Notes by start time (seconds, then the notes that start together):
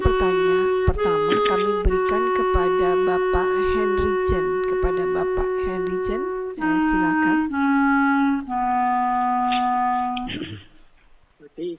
0.00 F#4
0.95 G#4
1.86 F#4
6.57 D#4
7.48 C#4
8.46 B3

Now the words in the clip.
pertanya pertama kami berikan kepada Bapak Henry Chen. Kepada Bapak Henry Chen, uh, silakan. Budi